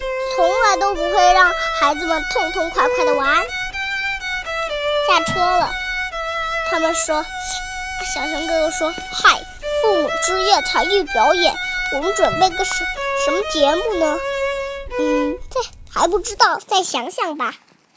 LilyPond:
\new Staff \with { instrumentName = "violin" } { \time 4/4 \tempo 4 = 125 c''2 d''4 e''4 | fis''4.~ fis''16 b'4 e''8 fis''8 g''16~ | g''8. fis''8 e''8 d''4 e''4 fis''16~ | fis''8. e''2 fis''4~ fis''16~ |
fis''1 | d''4 e''4 fis''4 g''4 | fis''4 e''4 fis''4 cis''4 | dis''4 cis''2 b'4 | }